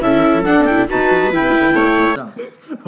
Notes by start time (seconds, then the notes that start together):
0.00 C#4 E4 A4 E5
0.44 D4 F#5
0.64 E4 G5
0.88 D#4 F#4 B4 A5
1.32 E4 G5
1.73 A3 C#5